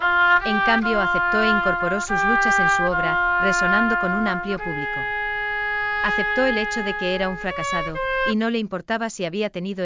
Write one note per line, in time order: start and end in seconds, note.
0.00 0.40 F4
0.40 0.81 G4
0.82 2.07 F4
2.08 2.91 G4
2.91 4.57 F4
4.58 7.48 G#4
7.48 7.90 C#5
7.94 8.33 C5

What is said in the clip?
En cambio, aceptó e incorporó sus luchas en su obra, resonando con un amplio público. Aceptó el hecho de que era un fracasado, y no le importaba si había tenido